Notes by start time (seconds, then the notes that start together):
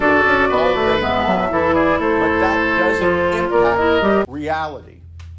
0.00 D4 F#4 A4 D5
0.26 C#4
0.48 B3 B4
0.75 A3
0.99 G#3 B3 E5
1.26 F#3
1.49 E3 E4 A4
1.74 G#4 D5
1.98 A3 A4 C5
2.98 F3 F4
3.49 A#3 A#4 D5
3.74 E4 D#5
4.01 G3 G4